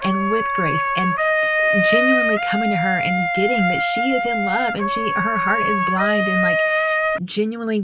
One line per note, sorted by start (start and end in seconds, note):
0.00 1.17 C#5
1.17 2.36 D#5
2.36 4.76 F5
4.78 5.97 C#5
5.97 7.17 D#5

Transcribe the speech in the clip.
and with grace and genuinely coming to her and getting that she is in love and she her heart is blind and like genuinely